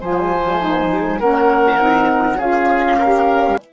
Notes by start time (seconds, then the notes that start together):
0.00 F3 F4 C5 G#5
0.59 D#4
1.19 A#3 C#4 A#4 F#5
1.78 C4 D#4
2.37 C#4 F4 G#4 F5
2.98 G4 A#4